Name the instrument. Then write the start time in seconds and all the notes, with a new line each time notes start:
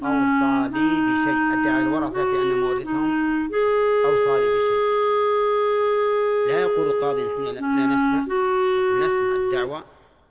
clarinet
0.00 C#4
0.69 D#4
2.10 F#4
2.82 D#4
3.49 G#4
7.58 C#4
8.26 F#4